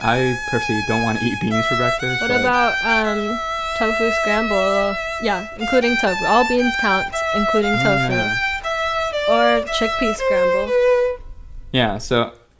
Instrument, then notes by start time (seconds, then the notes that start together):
violin
0.00 G#5
1.50 E5
1.99 F#5
2.53 G5
3.04 E5
5.60 F5
5.81 G5
6.06 A5
6.58 G5
7.12 E5
7.62 F5
8.10 G5
8.63 E5
9.12 D5
9.66 E5
10.18 C5
10.66 B4